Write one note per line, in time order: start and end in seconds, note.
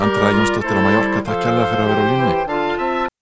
0.00 0.60 G3
0.00 0.30 G4
0.00 0.59 A#4
0.00 0.60 D5
0.30 0.61 F4
0.59 0.93 A3
0.59 1.25 E4
0.59 1.21 A4
0.59 1.23 C5
0.95 1.24 G3
1.24 2.15 F3
1.24 1.84 A4
1.24 2.48 C5
1.24 1.86 F5
1.84 2.46 G4
1.84 2.47 G5
2.15 2.45 E3
2.45 2.76 D3
2.45 3.09 F4
2.45 2.77 F5
2.45 3.09 A5
2.77 3.09 C4
2.77 3.08 E5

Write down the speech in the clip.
Andra Jónsdóttir á Mallorca, takk kjærlega fyrir að vera á línni.